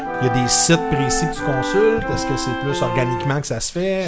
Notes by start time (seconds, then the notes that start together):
0.00 E3 B3 G4 G5
0.68 A3 C4 A4 F#5
1.34 B3 D4 G4 G5
2.00 C4 E4 C5
2.67 F3 F4 A5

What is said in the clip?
y a des sites précis que tu consultes? Est-ce que c'est plus organiquement que ça se fait?